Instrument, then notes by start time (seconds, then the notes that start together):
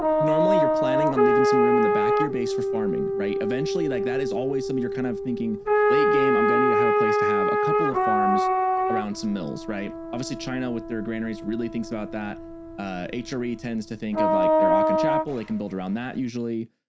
trombone
0.00 D#4
1.16 G#4
2.27 G4
5.66 G#4
7.94 F#4
9.04 E4
14.13 D#4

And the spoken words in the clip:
normally you're planning on leaving some room in the back of your base for farming, right? Eventually, like that is always something you're kind of thinking late game. I'm gonna need to have a place to have a couple of farms around some mills, right? Obviously, China with their granaries really thinks about that. Uh, HRE tends to think of like their Aachen Chapel. They can build around that usually.